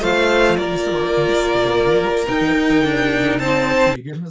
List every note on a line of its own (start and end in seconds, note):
0.00 0.57 A3
0.00 2.25 F4
0.00 0.58 C5
0.00 0.56 F5
0.56 2.27 A#3
0.56 3.39 A#4
0.56 2.25 D5
2.25 3.95 D#4
2.25 2.84 D#4
2.25 3.38 G5
2.84 3.39 D4
3.38 3.96 C4
3.38 3.96 C5
3.38 3.95 A5